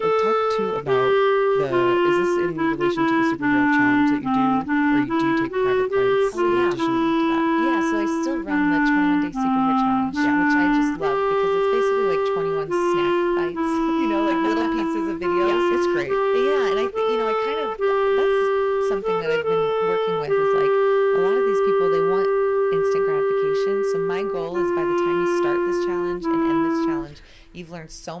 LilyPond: \new Staff \with { instrumentName = "clarinet" } { \time 4/4 \tempo 4 = 71 a'4 g'4 f'4 e'16 f'16 e'8 | d'4 c'8 d'8 e'8 fis'8 g'8 f'8 | e'2 d'4 c'4 | d'4 g'2 f'4 |
e'2 f'4 g'4 | a'4 g'4. a'16 ais'16 a'4 | g'1~ | g'4 f'2 e'4 | }